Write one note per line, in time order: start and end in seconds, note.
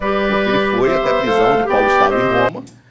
0.00 0.84 G3
0.00 1.23 G4
0.00 0.82 B4
0.00 0.82 D5
0.82 1.02 C4
0.82 1.66 C5
0.82 1.26 E5
1.02 1.23 B3
1.23 1.67 A3
1.23 1.64 A4
1.23 1.68 F5
1.64 2.09 B3
1.64 2.48 G4
1.64 2.10 D5
1.64 2.09 G5
2.09 2.49 C4
2.09 2.49 C5
2.09 2.49 D#5